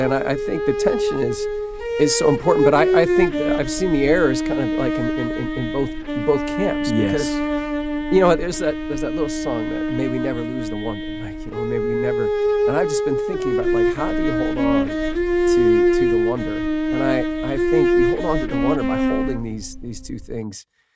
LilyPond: \new Staff \with { instrumentName = "viola" } { \time 4/4 \tempo 4 = 99 gis'2. ais'4 | gis'8 fis'8 f'8 d'8 dis'2~ | dis'2 d'2~ | d'2 dis'2~ |
dis'2. gis'4~ | gis'2 fis'8 f'8 dis'4 | cis'8 dis'8 f'2 dis'4~ | dis'4 f'4 dis'8 cis'8 c'4 | }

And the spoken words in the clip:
And I, I think the tension is is so important. But I, I think that I've seen the errors kind of like in in, in- both both camps because Yes. you know, there's that there's that little song that may we never lose the wonder, like you know, may we never. And I've just been thinking about like how do you hold on to to the wonder? And I I think you hold on to the wonder by holding these these two things